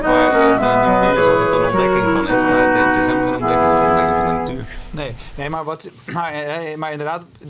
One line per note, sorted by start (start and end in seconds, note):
0.00 0.31 B3
0.00 0.28 D#4
0.00 0.60 F#4
0.00 0.57 D#5
0.30 0.56 A#3
0.30 0.58 C#4
0.56 0.84 G#3
0.56 1.13 B3
0.56 1.73 B4
0.56 0.85 E5
0.85 1.13 F#3
0.85 1.14 D#5
1.13 1.71 E3
1.13 1.70 G#4
1.13 2.28 C#5
1.71 2.25 F#3
1.71 2.01 F#4
1.71 2.27 A#4
2.01 2.24 E4
2.24 3.38 B2
2.24 3.37 D#4
2.24 3.39 F#4
2.24 3.39 B4
3.39 4.56 E3
3.39 4.52 B3
3.39 4.53 E4
3.39 4.52 G#4